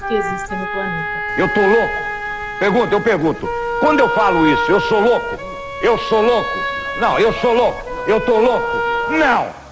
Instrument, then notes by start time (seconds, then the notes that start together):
oboe
0.00 G4
0.48 G#4
3.43 A#4
5.37 C#5
7.85 B4
8.33 A#4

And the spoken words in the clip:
que existem no planeta. Eu tô louco? Pergunta, eu pergunto. Quando eu falo isso, eu sou louco? Eu sou louco? Não, eu sou louco. Eu tô louco? Não,